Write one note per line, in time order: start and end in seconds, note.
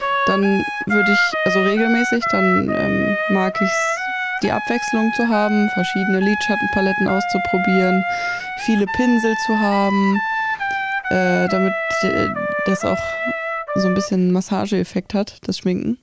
0.00 0.42 C#5
0.42 0.86 G#5
0.89 1.31 F5
1.31 1.75 D#5
1.75 2.20 F#5
2.20 2.65 E5
2.67 3.53 D#5
3.53 3.97 E5
3.97 4.41 F#5
4.42 5.30 G#5
5.31 6.19 F#5
6.19 7.07 G#5
7.07 8.39 F5
8.39 8.59 F#5
8.59 8.81 G#5
8.86 9.70 A5
9.70 10.14 B5
10.14 10.58 A5
10.58 11.03 G5
11.03 11.47 F#5
11.47 12.34 E5
12.34 12.79 D5
12.80 13.67 E5
13.67 14.11 D5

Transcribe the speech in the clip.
dann würde ich, also regelmäßig, dann ähm, mag ich es, die Abwechslung zu haben, verschiedene Lidschattenpaletten auszuprobieren, viele Pinsel zu haben, äh, damit äh, das auch so ein bisschen Massageeffekt hat, das Schminken.